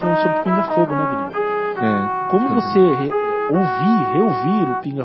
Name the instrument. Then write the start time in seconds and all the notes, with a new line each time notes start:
trombone
0.01 D#4
0.46 E4
0.68 D#4
0.88 C#4
1.33 G#4
1.75 F#4
3.10 G#4
3.53 F#4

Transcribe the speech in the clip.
falando sobre Pinga Fogo, né, Guilherme? É. Como você ouvir, reouvir o Pinga